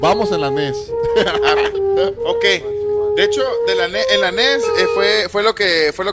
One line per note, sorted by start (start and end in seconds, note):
0.00 0.86 G#4
0.88 1.29 A#4
1.29 1.70 G#4
1.70 2.13 G4
2.17 2.60 A#4
2.60 3.46 G#4
3.46 3.89 A#4
3.92 4.30 C5
4.30 5.16 A#4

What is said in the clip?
vamos en la NES. Ok. De hecho, de la Ne- en la NES eh, fue, fue lo que fue lo